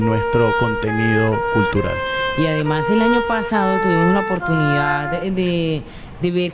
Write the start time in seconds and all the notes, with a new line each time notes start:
0.00 A#4
0.86 G#4
1.31 A#4
1.74 C5
2.64 A#4
3.52 A4
4.39 F4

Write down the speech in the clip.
nuestro contenido cultural. Y además el año pasado tuvimos la oportunidad de, ver